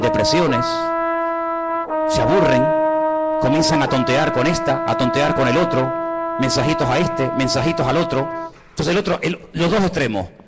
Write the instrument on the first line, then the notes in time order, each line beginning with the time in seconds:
trombone
0.00 D#4
0.49 E4
1.88 D#4
3.87 E4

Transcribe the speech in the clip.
depresiones. Se aburren, comienzan a tontear con esta, a tontear con el otro, mensajitos a este, mensajitos al otro. Entonces el otro, los dos extremos.